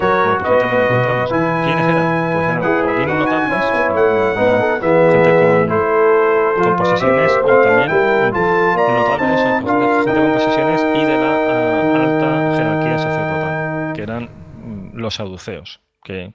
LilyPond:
<<
  \new Staff \with { instrumentName = "trumpet" } { \time 4/4 \tempo 4 = 137 cis''4 dis''2 gis''4~ | gis''2 fis''8 e''8 fis''8 gis''8~ | gis''4 fis''2 e''4~ | e''4 c''2~ c''8 d''8 |
e''4 f''4 g''4 a''4 | ais''4 a''4 f''4 g''4~ | g''1~ | g''1 | }
  \new Staff \with { instrumentName = "horn" } { \time 4/4 ais'4 b'2.~ | b'1 | cis''2 b'8 a'8 gis'4~ | gis'4 a'2~ a'8 b'8 |
c''2 ais'4 a'4 | d''4 c''4 ais'2~ | ais'1~ | ais'1 | }
  \new Staff \with { instrumentName = "trombone" } { \time 4/4 fis'2. e'4~ | e'2 gis'4 fis'4 | e'2 dis'4 b4~ | b4 e'2 f'4 |
g'4 c'8 d'8 e'4 f'4~ | f'4 dis'4 f'4 dis'4~ | dis'1~ | dis'1 | }
  \new Staff \with { instrumentName = "tuba" } { \time 4/4 fis4 b4 b,4 e4~ | e2 e'4 dis'4 | cis'8 b8 a4 b4 e4~ | e4 a2 f4 |
c'8 ais8 a4 g4 f4 | ais4 c'4 d'4 dis'4~ | dis'2. dis4~ | dis1 | }
>>